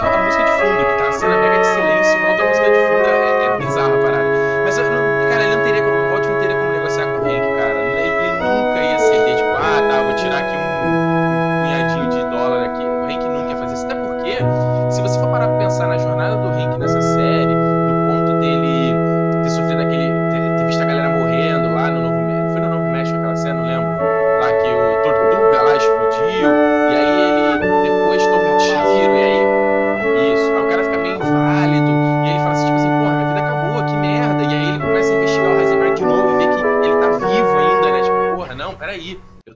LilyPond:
<<
  \new Staff \with { instrumentName = "trumpet" } { \time 4/4 \tempo 4 = 50 e''4 dis''2 cis''4~ | cis''2 e''4 fis''4 | gis''2 fis''2~ | fis''2 e''2~ |
e''1~ | e''2 fis''4 a''4 | e''2 fis''2~ | fis''4 e''4 d''4 cis''4 | }
  \new Staff \with { instrumentName = "horn" } { \time 4/4 dis''8 cis''4. c''4 gis'4~ | gis'2. b'4~ | b'1~ | b'1~ |
b'1 | cis''2 d''4 a'4 | b'4 a'2.~ | a'4. g'8 fis'8 gis'8 ais'4 | }
  \new Staff \with { instrumentName = "trombone" } { \time 4/4 e'8 gis'8 a'8 dis'8 gis'8 fis'8 e'4~ | e'2. dis'4 | e'1 | dis'2 gis'2~ |
gis'1 | a'2. d'4~ | d'4 cis'4 d'2~ | d'4 cis'4 d'8 e'8 fis'4 | }
  \new Staff \with { instrumentName = "tuba" } { \time 4/4 cis'4 fis4 gis4 cis4~ | cis2 cis'4 b8 a8 | gis8 fis8 e4 b2 | b,2 e2~ |
e1 | cis'4 a4 d'4 fis4 | g4 a4 d2~ | d4 a4 b4 fis4 | }
>>